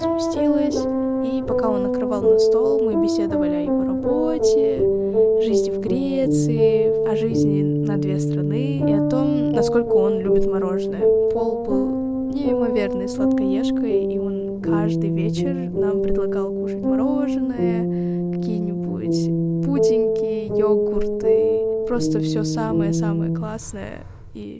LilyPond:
\new Staff \with { instrumentName = "tuba" } { \time 4/4 \tempo 4 = 82 e'8 d'8 c'4 b4 a4 | e'8 d'8 c'8 b8 a8 g8 a8 g8 | fis8 d8 a4 d2 | d'4 ais8 a8 g4 a8 ais8 |
c'4 b4 c'4 g4 | e4 f8 g4. c'4 | f2 e4 a4 | gis4 a4 dis4 e4 | }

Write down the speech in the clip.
спустилась, и пока он накрывал на стол, мы беседовали о его работе, жизни в Греции, о жизни на две страны и о том, насколько он любит мороженое. Пол был неимоверной сладкоежкой, и он каждый вечер нам предлагал кушать мороженое, какие-нибудь пудинги, йогурты, просто все самое-самое классное и